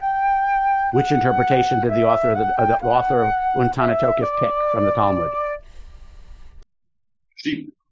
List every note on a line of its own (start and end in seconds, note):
0.00 0.91 G5
0.91 1.85 F#5
1.87 2.34 E5
2.34 2.57 F#5
2.57 2.80 G5
2.81 3.75 F#5
3.77 4.21 E5
4.21 5.62 D5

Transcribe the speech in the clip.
Which interpretation did the author of the, uh, the author of Untana Tokef pick from the Talmud? Sheep.